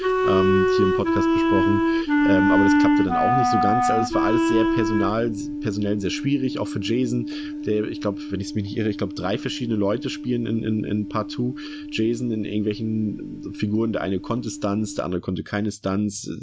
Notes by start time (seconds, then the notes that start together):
0.00 F#4
1.02 E4
2.06 D4
3.07 B3
4.10 E4
5.11 D4